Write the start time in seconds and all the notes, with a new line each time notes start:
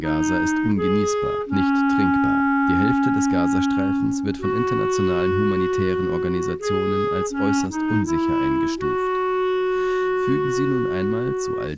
0.00 D#4
0.75 G#4
1.46 C#4
4.39 F#4
6.59 G#4
7.30 C#4
7.69 D#4
8.04 E4
8.77 F#4